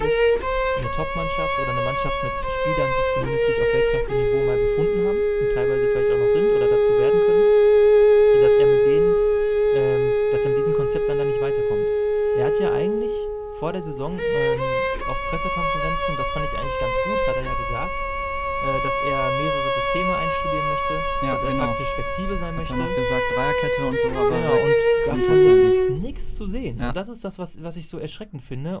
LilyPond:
\new Staff \with { instrumentName = "viola" } { \time 4/4 \tempo 4 = 74 ais'8 c''8 cis''2 c''4 | ais'4 gis'2.~ | gis'1~ | gis'1~ |
gis'4. ais'8 c''8 cis''4.~ | cis''8 c''4 cis''2~ cis''8~ | cis''1 | b'4. ais'16 gis'16 ais'4 fis'4 | }